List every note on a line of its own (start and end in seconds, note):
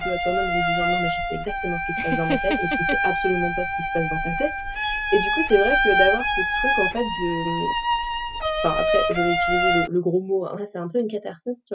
0.00 1.46 F5
1.46 4.75 G5
4.75 5.48 G#5
5.49 6.19 G5
6.19 6.92 G#5
6.95 8.40 A#5
8.40 9.14 D#5
9.14 9.87 F5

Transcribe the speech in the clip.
peu à toi-même en te disant: «Non, mais je sais exactement ce qui se passe dans ma tête», mais tu ne sais absolument pas ce qui se passe dans ta tête et du coup, c'est vrai que d'avoir ce truc, en fait, de, mmh enfin, après, je vais utiliser le gros mot, hein, c'est un peu une catharsis, tu